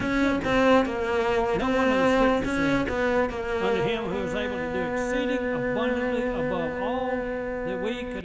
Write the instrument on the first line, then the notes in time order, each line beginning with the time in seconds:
cello
0.00 C#4
0.44 C4
0.85 A#3
1.60 C4
2.44 C#4
2.88 B3
3.29 A#3
4.10 B3